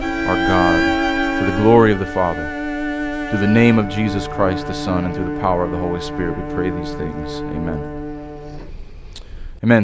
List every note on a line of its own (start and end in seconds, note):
0.00 1.90 C#4
0.00 1.89 E4
0.00 8.59 A4
0.00 1.88 G5
1.88 8.56 D4
1.88 3.81 D4
1.88 8.55 F#5
3.81 8.57 D3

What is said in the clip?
our God, to the glory of the Father. Through the name of Jesus Christ, the Son, and through the power of the Holy Spirit, we pray these things. Amen. Amen.